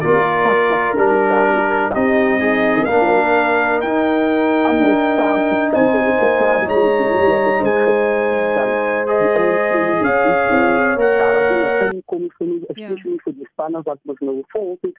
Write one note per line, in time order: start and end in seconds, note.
0.00 0.95 A#3
0.00 0.97 F4
0.00 1.91 A#4
0.00 0.95 D5
0.95 1.90 G3
0.95 1.92 D4
0.95 1.93 A#4
1.91 2.87 C4
1.91 2.39 D#4
1.91 2.38 G4
1.91 2.84 D#5
2.38 2.86 D#4
2.38 2.87 G#4
2.84 3.83 A#3
2.84 3.85 D4
2.84 5.71 A#4
2.84 3.79 F5
3.81 4.77 D#4
3.81 9.06 D#4
3.81 5.71 G5
4.77 5.72 D4
5.72 6.18 C4
5.72 6.65 C5
5.72 6.68 G#5
6.18 6.66 A#3
6.65 7.15 G#3
6.65 7.60 C#5
6.65 7.64 A#5
7.16 7.60 G3
7.60 9.98 G#3
7.60 9.98 C5
7.60 9.07 G#5
9.06 10.97 G#4
9.06 10.03 D#5
10.01 10.49 C#4
10.01 11.91 C#5
10.01 10.98 F5
10.50 10.95 C4
10.95 11.90 A#3
10.95 11.91 A#4
10.95 11.91 F#5